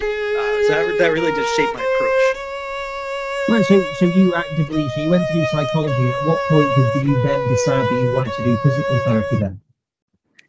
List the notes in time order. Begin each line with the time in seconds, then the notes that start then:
0.00 G#4
1.15 A#4
1.77 C5
2.34 C#5
4.72 D#5
5.87 C#5
7.07 B4
8.26 C#5